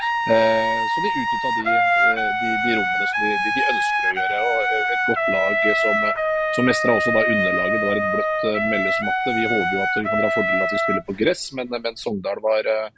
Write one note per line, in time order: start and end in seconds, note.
0.00 1.62 A#5
1.65 2.15 F5
2.16 3.12 F#5
3.12 4.12 G#5
4.15 5.15 F#5
5.15 6.15 E5
6.16 8.53 D#5
8.53 9.02 E5
9.02 10.02 F#5
10.04 11.04 E5